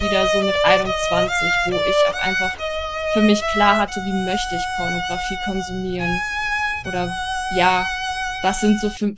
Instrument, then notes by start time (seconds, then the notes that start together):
violin
0.00 D#5
0.42 D5
0.85 D#5
1.28 F5
1.71 D5
2.13 F#5
2.58 D#5
3.41 E5
3.88 F#5
5.98 G#5
6.84 F#5